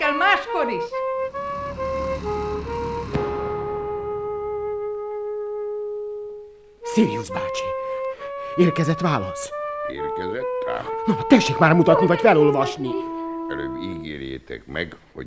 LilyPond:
\new Staff \with { instrumentName = "saxophone" } { \time 4/4 \tempo 4 = 136 cis''4 ais'4 c''4 cis''4 | c''4 gis'4 ais'4 gis'4~ | gis'1~ | gis'2.~ gis'8 ais'8~ |
ais'8 c''2 cis''4.~ | cis''4. d''4 a'4 b'8~ | b'8 a'2.~ a'8 | gis'4 e'2. | }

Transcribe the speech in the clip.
el máskor is. Sirius bácsi, érkezett válasz. Érkezett ám. Na, tessék már mutatni, vagy felolvasni. Előbb ígérjétek meg, hogy